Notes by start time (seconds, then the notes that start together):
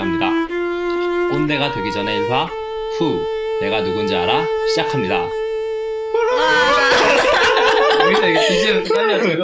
0.00 E4
0.49 F4
1.48 A#4
2.49 A4
6.42 B4
7.38 A4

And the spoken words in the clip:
합니다. 꼰대가 되기 전에 1화 후 내가 누군지 알아 시작합니다. 여기서 이게 BGM 깔려주고,